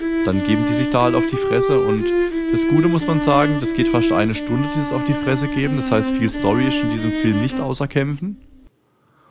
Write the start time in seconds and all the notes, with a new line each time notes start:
0.00 E4
0.31 D4
1.01 E4
1.31 G4
1.99 F4
2.31 E4
2.99 D4
3.62 E4
4.33 D4
5.62 C4
6.33 D4
6.98 D#4
7.31 D4
7.49 C4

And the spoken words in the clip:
dann geben die sich da halt auf die Fresse. Und das Gute muss man sagen, das geht fast eine Stunde, dieses auf die Fresse geben. Das heißt, viel Story ist in diesem Film nicht außer Kämpfen.